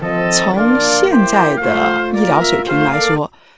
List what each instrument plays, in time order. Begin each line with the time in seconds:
0.00 double bass F3, horn C4, oboe A4, trumpet D#5
0.55 double bass A#3, horn D4, oboe F4, trumpet D5
1.08 horn E4, oboe G4, trumpet C5
1.56 double bass A3, horn F4, oboe C5, trumpet F5
2.13 double bass A#3, oboe A#4, trumpet D5
2.40 trumpet E5
2.66 double bass A3, oboe C5, trumpet F5
2.91 double bass A#3, horn A4, oboe D5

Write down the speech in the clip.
从现在的医疗水平来说，